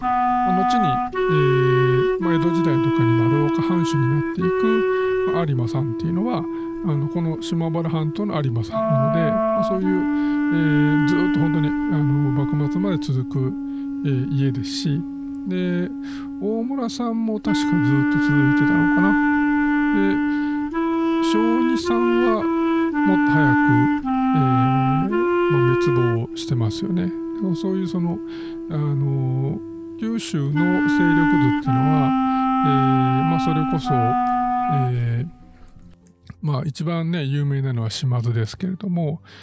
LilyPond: \new Staff \with { instrumentName = "clarinet" } { \time 4/4 \tempo 4 = 55 b4 fis'4 e'2 | fis'4 e'2. | a4 d'2. | cis'1 |
d'2. e'4 | f'8 e'8 d'4 c'4 f'4 | e'1 | d'4 c'2 b4 | }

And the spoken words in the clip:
まあ、後に、えーまあ、江戸時代とかに丸岡藩主になっていく、まあ、有馬さんっていうのはあのこの島原半島の有馬さんなので、まあ、そういう、えー、ずっと本当にあの幕末まで続く、えー、家ですしで大村さんも確かずっと続いてたのかな。で小児さんはもっと早く、えーまあ、滅亡してますよね。そういうそのあの九州の勢力図っていうのは、えー、まあ、それこそ、えー、まあ一番ね有名なのは島津ですけれども